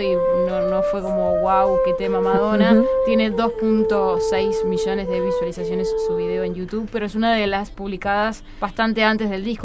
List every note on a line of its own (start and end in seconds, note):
0.00 0.50 C5
0.50 1.00 D5
1.01 1.51 D#5
1.51 1.99 C5
1.99 2.49 A#4
2.51 3.27 C5
3.29 3.53 A#4
3.53 5.03 A4
5.03 5.53 B4
5.56 6.57 A4